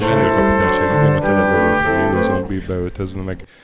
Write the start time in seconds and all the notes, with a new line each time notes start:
0.00 A3 E4 A4 C5
0.33 G3
0.61 F#3 D4
0.92 D3
1.20 G3 G4 B4
1.55 A3
1.83 C4 E4 A4
2.12 A3 C4 B4
2.29 C5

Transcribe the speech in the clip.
Egy rendőrkapitányság, igen, ott eleve volt ilyen élő zombi beöltözve, meg